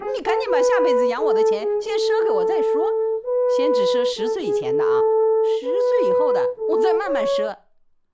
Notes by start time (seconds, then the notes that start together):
0.00 G#4
0.25 A4
0.46 B4
1.18 A4
1.60 G#4
1.86 A4
3.23 B4
4.16 A4
4.40 G#4
4.62 A4
5.62 B4
6.57 A4
7.03 C#5